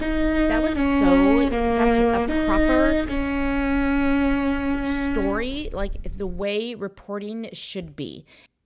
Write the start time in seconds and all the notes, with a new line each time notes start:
0.00 D#4
0.75 C#4
1.51 A#3
2.28 D#4
3.08 C#4